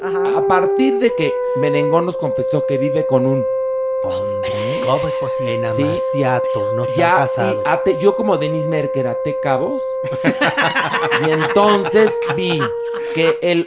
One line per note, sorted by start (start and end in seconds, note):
0.00 1.03 G4
1.06 2.09 B4
2.11 10.90 C5
10.91 13.46 A#4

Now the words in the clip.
Ajá. A partir de que Merengón nos confesó que vive con un ¿Cómo es posible? En Sí. Amaciato, no están ya casados. y ate- yo como Denise Merker até cabos y entonces vi que el